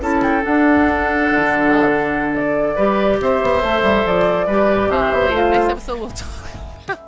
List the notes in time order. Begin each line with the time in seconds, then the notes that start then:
0.00 C#4 E4 A4 A5
0.22 G5
0.41 D4 F#5
1.30 D3
2.34 D5
2.75 G3 G4 B4
3.20 C4 C5 E5
3.41 B3
3.61 A3 A4
3.82 G3
4.06 F3 D5
4.46 G3 G4 B4
4.89 C4 C5 E5
5.12 B3
5.28 A3 F4 F5